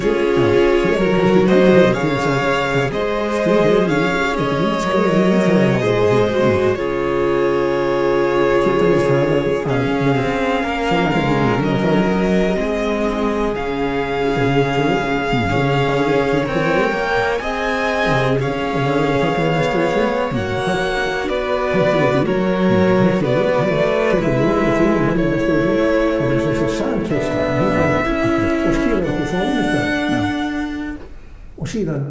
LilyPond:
<<
  \new Staff \with { instrumentName = "violin" } { \time 4/4 \tempo 4 = 62 cis''4. dis''8 f''4 dis''4 | f''8 dis''2~ dis''8 cis''4~ | cis''2 f''2 | dis''2 f''2~ |
f''4 g''4 gis''4 f''4~ | f''4 fis''4 d''4 cis''4 | d''4 e''4 cis''2 | e''2 fis''2 | }
  \new Staff \with { instrumentName = "violin" } { \time 4/4 gis'4 ais'8 c''8 cis''4 c''4 | cis''2 c''4 gis'4~ | gis'2. ais'4~ | ais'4 gis'2. |
cis''2 dis''4 cis''4~ | cis''2 b'4 ais'4 | b'2 a'2~ | a'1 | }
  \new Staff \with { instrumentName = "viola" } { \time 4/4 f'4 fis'4 gis'2~ | gis'4 ais'4 gis'8 fis'8 f'4~ | f'2 cis'2~ | cis'4 c'4 cis'2 |
gis'4 ais'4 gis'2~ | gis'4 fis'2.~ | fis'4 e'2. | d'4 e'4 d'2 | }
  \new Staff \with { instrumentName = "cello" } { \time 4/4 cis'4 fis4 cis4 gis4 | cis'4 fis4 gis4 cis4~ | cis2 cis'8 c'8 ais8 gis8 | fis4 gis4 cis2 |
cis'4 c'8 ais8 c'4 cis'4 | b4 ais4 b4 fis4 | b8 a8 gis4 a2 | b4 cis'4 d'2 | }
>>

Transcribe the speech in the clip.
sér. Já, hér er kannski tækjafæri til þess að, að stíga inn í einhvern nýtt skref í umferðarmálum og fílík mhm, til dæmis það að, að með sjálfvækandi bílum að þá eh, við tveir Mhm. vinnum báðir Svirikópói og, og maðurinn þarna í næsta húsi mhm, þá pöntum við bíl. Mhm, hann kemur og hann tekur mig og þig og mann í næsta húsi það verður semst að samkeisla hún já, verður. akkurat. og skilur okkur svo á vinnustæði Já, og síðan